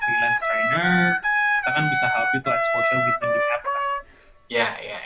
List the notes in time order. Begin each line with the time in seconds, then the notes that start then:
0.00 G#5
0.41 E5
0.82 F#5
1.22 G#5
1.62 F#5
2.44 E5
3.21 D5
3.64 C#5